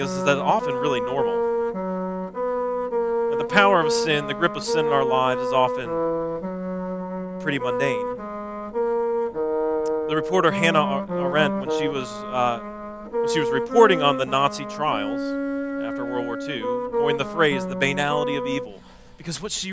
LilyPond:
\new Staff \with { instrumentName = "bassoon" } { \time 4/4 \tempo 4 = 103 fis4 b4 ais4 fis4 | b4 ais4 b8 ais8 gis4 | ais4 b4 e4 fis4~ | fis4 b4 gis4 ais4 |
dis2 g4 f8 g8 | dis8 gis2 ais4 c'8~ | c'8 gis4 cis'2~ cis'8~ | cis'8 b8 ais8 gis8 fis4 b4 | }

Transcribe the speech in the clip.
us is that it's often really normal. And the power of sin, the grip of sin in our lives, is often pretty mundane. The reporter Hannah Arendt, when she was, uh, when she was reporting on the Nazi trials after World War II, coined the phrase the banality of evil. Because what she